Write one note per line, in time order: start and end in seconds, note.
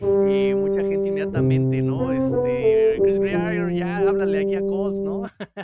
0.01 1.32 G3
1.35 1.98 C3
1.98 2.30 C4
2.32 2.61 B3
2.61 2.94 A3
2.98 3.31 G3
3.31 3.96 F3
3.96 5.27 G3